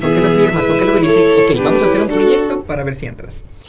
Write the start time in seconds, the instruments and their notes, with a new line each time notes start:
0.00 tuba E3, viola B3, violin G#4 E5
0.51 tuba G#3, viola E4, violin B4
1.02 tuba A3, violin A4 C#5
1.52 tuba B3, viola D4, violin G4 B4
1.81 tuba C#4, viola E4
2.06 tuba D4, viola F#4, violin F#4 A4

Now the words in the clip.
¿Con qué lo firmas? ¿Con qué lo verificas? Ok, vamos a hacer un proyecto para ver si entras.